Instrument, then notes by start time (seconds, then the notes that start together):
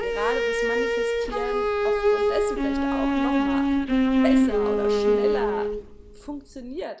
viola
0.00 A#4
1.31 G#4
2.56 C#4
3.88 C4
4.49 G#3